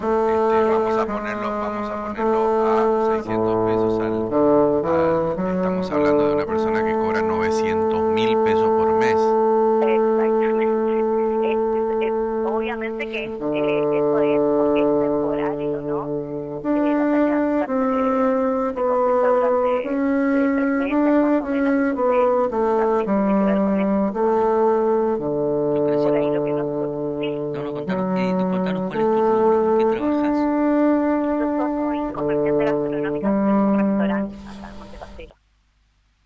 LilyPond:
\new Staff \with { instrumentName = "bassoon" } { \time 4/4 \tempo 4 = 56 a4 gis4 a4 a,4 | d8 e8 fis8 d8 a2~ | a1~ | a8 d2. d'8~ |
d'8 c'4 b4 cis'4 d'8 | cis'8 b8 a8 g4 a4 d8~ | d2 fis4 a4 | d'2 d4 g4 | }